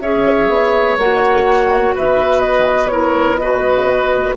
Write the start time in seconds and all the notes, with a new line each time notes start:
0.00 C#4 G#4 C#5 E5
0.48 B3
0.97 A#3 F#4 F#5
1.95 B3 B4 E5
2.40 D#5
2.87 E4 A#4 C#5
3.36 F#4 B4 D#5